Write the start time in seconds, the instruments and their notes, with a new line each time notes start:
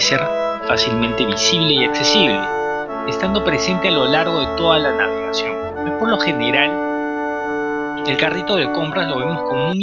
0.00 bassoon G#3, trombone E4, horn B4, clarinet E5
0.59 bassoon A3, horn A4, clarinet C#5
1.18 bassoon A2
1.75 bassoon D3, trombone D4, clarinet F#5
2.86 bassoon A3, trombone C#4, clarinet E5
5.72 trombone D4, bassoon D4, clarinet F#5
7.44 bassoon D3
8.61 bassoon D4, trombone F#4
8.89 bassoon C#4, trombone E4
9.17 bassoon B3, trombone D4, horn B4
9.46 clarinet G5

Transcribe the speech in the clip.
ser fácilmente visible y accesible, estando presente a lo largo de toda la navegación. Por lo general, el carrito de compras lo vemos como un